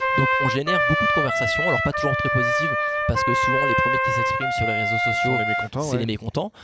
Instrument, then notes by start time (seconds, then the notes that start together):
trumpet
0.00 C5
0.66 D5
1.27 E5
1.92 D5
3.14 C5
4.40 F5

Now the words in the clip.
donc on génère beaucoup de conversations, alors pas toujours très positives, parce que souvent les premiers qui s'expriment sur les réseaux sociaux, c'est les mécontents.